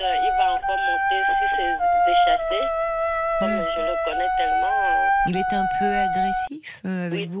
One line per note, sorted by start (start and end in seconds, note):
0.00 0.59 F#5
0.61 1.79 G5
1.79 2.37 F5
2.37 4.10 E5
4.10 4.69 F#5
4.70 5.28 G5
5.32 6.47 F#5